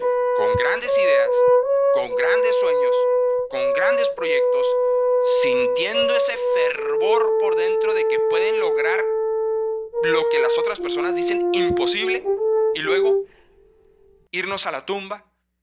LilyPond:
\new Staff \with { instrumentName = "horn" } { \time 4/4 \tempo 4 = 145 b'2 cis''4 b'4 | cis''4 b'2.~ | b'8 cis''4. b'2~ | b'2~ b'16 cis''4 b'8.~ |
b'16 a'2.~ a'8.~ | a'1 | ais'2 f'2~ | f'4 fis'8 g'8 a'4 g'4 | }